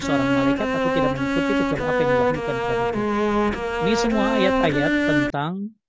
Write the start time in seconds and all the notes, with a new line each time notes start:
0.01 C#4
0.57 C4
1.16 C#4
1.79 B3
2.34 A#3
2.93 G#3
3.53 A#3
4.10 C4
4.71 D4